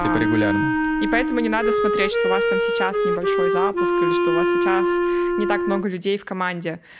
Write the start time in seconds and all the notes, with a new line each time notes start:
0.01 D#4
1.58 G#4
2.11 A#4
2.91 G#4
3.21 G4
3.73 F4